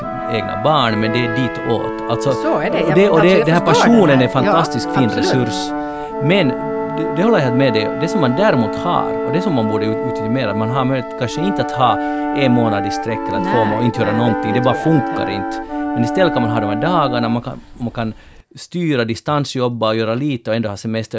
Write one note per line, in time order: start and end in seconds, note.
0.00 0.87 G#3
0.00 0.86 B3
0.00 0.87 E4
0.00 1.75 E5
0.86 1.76 E3
0.86 2.59 E4
0.86 1.74 G#4
1.74 2.61 A3
1.74 17.40 A4
1.74 2.63 C#5
2.61 3.47 F#3
2.61 3.49 A3
2.61 3.48 D5
3.48 3.92 G3
3.48 4.33 C#4
3.48 4.35 E5
3.92 4.35 F#3
4.33 4.78 D3
4.33 6.07 D4
4.33 6.09 F#5
4.79 5.20 E3
5.20 5.64 F#3
5.66 6.08 D3
6.08 11.29 A3
6.08 11.29 C#4
6.08 11.32 E5
11.29 13.03 D4
11.29 13.06 D4
11.29 12.62 F#5
12.62 13.05 G5
13.04 13.91 C#4
13.04 13.91 E4
13.04 13.92 A5
13.91 14.78 B3
13.91 14.80 D4
13.91 15.66 G5
14.78 15.65 C#4
14.78 15.66 E4
15.66 17.40 D4
15.66 17.40 F#5